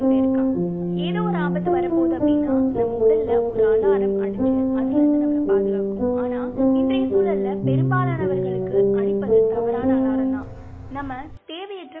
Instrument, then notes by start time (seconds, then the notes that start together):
tuba
0.00 C4
0.55 F3
1.65 F4
1.89 E4
2.19 D4
2.46 C4
2.75 A#3
2.99 A3
3.27 A#3
3.55 A3
3.82 G3
4.38 C4
4.92 D4
5.46 G3
5.99 B3
6.57 C4
7.10 G3
7.62 C3
8.18 F#3
8.71 G3
9.27 A3
9.54 A#3
9.82 C4